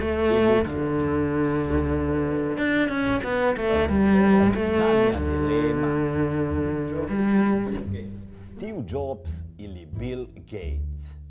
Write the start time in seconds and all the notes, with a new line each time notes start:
0.00 A3
0.65 D3
2.57 D4
2.88 C#4
3.23 B3
3.56 A3
3.89 G3
4.54 A3
5.14 D3
7.09 G3